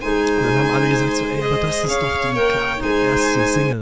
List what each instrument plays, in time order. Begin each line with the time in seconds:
0.00 tuba G#3, clarinet D#4, viola C5, violin G#5
1.39 clarinet G#4, violin D#5
1.87 tuba C#4, viola C#5, violin F5
2.34 tuba A#3, clarinet A#4, violin G5
2.77 tuba G#3, clarinet D#4, viola C5, violin G#5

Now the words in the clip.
und dann haben alle gesagt so, ey, aber das ist doch die klare erste Single.